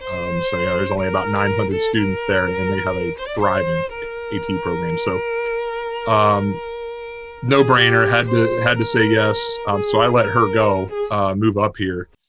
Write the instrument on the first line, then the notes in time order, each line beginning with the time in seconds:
violin
0.00 C5
0.97 A#4
1.71 A4
1.95 A#4
3.18 C5
3.26 D5
3.40 C5
3.89 A#4
7.52 G#4
7.76 G4
8.26 C5
8.74 A#4
9.70 G#4
10.16 A#4
10.88 G#4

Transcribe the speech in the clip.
Um, so, yeah, there's only about 900 students there, and they have a thriving AT program. So, um, no brainer. Had to had to say yes. Um, so I let her go, uh, move up here